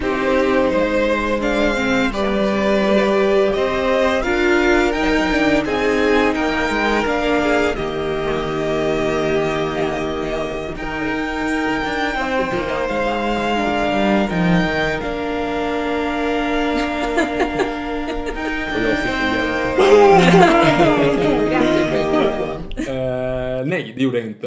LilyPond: <<
  \new Staff \with { instrumentName = "violin" } { \time 4/4 \tempo 4 = 85 c''2. d''4~ | d''4 dis''4 f''4 g''4 | gis''4 g''4 f''4 dis''4~ | dis''2.~ dis''16 g''8.~ |
g''2~ g''16 f''4.~ f''16~ | f''16 g''4 f''2~ f''8.~ | f''2 g''2 | f''2 dis''2 | }
  \new Staff \with { instrumentName = "violin" } { \time 4/4 g'4 c''4 f''4 b'4~ | b'4 c''4 ais'2 | gis'4 ais'4. gis'8 g'4~ | g'2.~ g'16 ais'8.~ |
ais'4~ ais'16 c''2 ais'8.~ | ais'1~ | ais'2. c''4~ | c''4 ais'8 gis'4 f'8 g'4 | }
  \new Staff \with { instrumentName = "viola" } { \time 4/4 dis'2 d'8 c'8 g'4~ | g'2 f'4 dis'8 d'8 | dis'2 d'4 ais4~ | ais2.~ ais16 dis'8.~ |
dis'2.~ dis'16 d'8.~ | d'16 dis'4 d'2~ d'8.~ | d'2 dis'2~ | dis'4 d'4 dis'4 ais4 | }
  \new Staff \with { instrumentName = "cello" } { \time 4/4 c'4 gis2 g4~ | g4 c'4 d'4 dis'4 | c'4 ais8 gis8 ais4 dis4~ | dis2.~ dis16 dis'8.~ |
dis'8. d'8 c'8 ais8 gis4. g16~ | g16 f8 dis8 ais2~ ais8.~ | ais2 dis'8 d'8 c'8 ais8 | gis8 f8 ais4 dis2 | }
>>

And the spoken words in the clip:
Det gäller ju också att få med publiken på ett sätt som man inte känner sig manipulerad allt för mycket liksom. Ibland kan man ju känna ibland när man tittar på en amerikansk film, till exempel som slutet av Titanic. Eh, när jag då, 17-årig och cynisk, satt i biografen och bara, åh gud vad ni vill att jag ska gråta nu, men jag tänker inte gråta, jag bryr mig inte. Och jag sitter jämt och Grät du Breaking Dawn? Eh, nej, det gjorde jag inte.